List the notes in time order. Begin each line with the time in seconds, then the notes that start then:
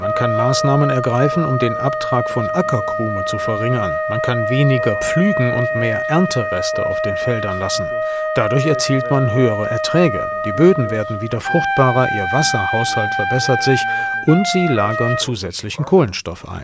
0.00 D#5
11.44 G5
14.27 F5
14.75 D#5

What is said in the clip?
Man kann Maßnahmen ergreifen, um den Abtrag von Ackerkrume zu verringern. Man kann weniger weniger pflügen und mehr Erntereste auf den Feldern lassen. Dadurch erzielt man höhere Erträge. Die Böden werden wieder fruchtbarer, ihr Wasserhaushalt verbessert sich und sie lagern zusätzlichen Kohlenstoff ein.